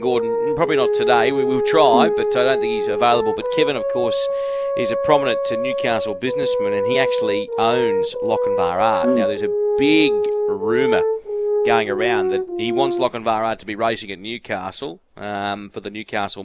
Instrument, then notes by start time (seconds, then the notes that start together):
horn
0.00 A#4
0.61 G#4
3.08 A4
3.40 B4
3.73 C#5
6.25 B4
7.48 A#4
8.12 B4
8.72 C#5
9.34 G#4
10.58 A4
11.25 G#4
11.84 F#4
12.47 F4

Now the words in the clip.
Gordon. Probably not today. We will try, but I don't think he's available. But Kevin, of course, is a prominent Newcastle businessman, and he actually owns Lochinvar Art. Now, there's a big rumour going around that he wants Lochinvar to be racing at Newcastle um, for the Newcastle